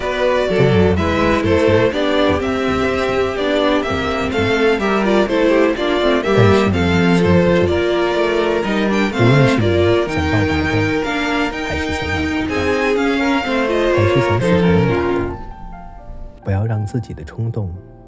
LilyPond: <<
  \new Staff \with { instrumentName = "violin" } { \time 4/4 \tempo 4 = 125 d''2 e''4 c''4 | d''4 e''2 d''4 | e''4 f''4 e''8 d''8 c''4 | d''4 e''4 f''4 c''4 |
d''2 dis''8 g''8 f''4 | d''4 g''2 f''4 | g''2 gis''4 f''4~ | f''8 dis''8 cis''4 c''8 ais'4. | }
  \new Staff \with { instrumentName = "violin" } { \time 4/4 b'4 a'4 b'4 a'4 | g'1~ | g'4 a'4 ais'4 a'8 g'8 | f'4 g'4 a'2 |
ais'2. c''4 | ais'1~ | ais'2 gis'4. ais'8 | c''4. ais'8 a'4 f'4 | }
  \new Staff \with { instrumentName = "viola" } { \time 4/4 fis'2 e'2 | d'4 c'2 d'4 | c'2 g'8 f'8 e'4 | d'8 c'8 ais4 c'4 f'4~ |
f'2 dis'8 d'8 c'4 | f'4 dis'2 d'4 | dis'2. cis'4 | c'8 f'4. dis'8 cis'4. | }
  \new Staff \with { instrumentName = "cello" } { \time 4/4 b4 fis4 gis4 a4 | b4 c'2 b4 | ais4 a4 g4 a4 | ais8 a8 g4 f2 |
ais4 a4 g4 a4 | ais4 dis2 ais4 | dis'2 c'4 cis'4 | a4 ais4 f4 ais,4 | }
>>